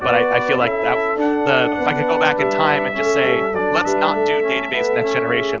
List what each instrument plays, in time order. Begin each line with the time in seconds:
0.00 tuba B3, trombone F#4, horn B4, trumpet D5
0.58 tuba C#4, trombone E4, horn A4, trumpet E5
1.16 tuba D4, trombone D4, trumpet F#5
1.76 tuba B3, horn B4
2.37 tuba G3, trumpet E5
2.93 tuba A3, trombone C#4, horn A4
3.24 tuba G3
3.53 tuba F#3, trombone D4, trumpet D5
3.83 tuba G3, horn B4, trumpet E5
4.13 tuba A3, horn A4
4.42 trombone C#4
4.71 trombone B3
5.01 trombone C#4
5.29 horn G#4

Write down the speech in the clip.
But I, I feel like that the if I could go back in time and just say, let's not do database next generation.